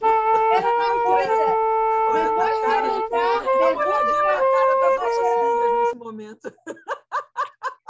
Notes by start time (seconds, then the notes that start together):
0.01 A4
0.61 A#4
1.26 A4
3.09 A#4
3.44 C5
3.76 D5
4.37 C5
5.01 A#4